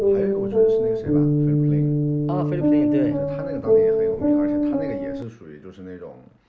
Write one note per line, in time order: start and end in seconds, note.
0.00 0.52 G3
0.52 1.04 A3
1.05 2.60 D3
2.60 3.11 D4
3.11 3.63 C#4
3.65 4.17 A3
4.20 4.71 D4
4.71 5.22 C#4